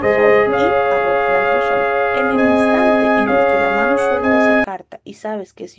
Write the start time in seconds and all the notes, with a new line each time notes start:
0.00 G#3 G#4 C5 D#5
0.46 C#4 C#5 F5
2.33 C4 D#5 G#5
3.26 C#4 C#5 F5
3.97 F#5
4.22 C4 D#5 G#5